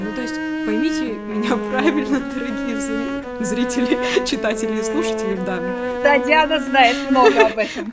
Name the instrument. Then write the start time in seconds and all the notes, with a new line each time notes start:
cello
0.00 D#4
1.06 G#3
2.18 C#4
3.22 B3
4.30 A3
5.36 B3
6.42 C#4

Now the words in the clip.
Ну, то есть, поймите меня правильно, дорогие зрители, читатели и слушатели, да. Да, Диана знает много об этом.